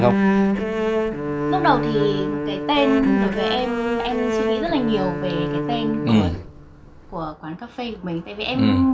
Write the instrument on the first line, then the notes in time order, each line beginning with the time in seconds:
cello
0.00 G3
0.59 A3
1.12 D3
2.75 A3
3.05 G3
3.33 A3
3.59 A#3
4.11 A3
4.69 D3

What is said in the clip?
không? Lúc đầu thì cái tên đối với em em suy nghĩ rất là nhiều về cái tên của ừ. của quán cà phê của mình tại vì em ừ.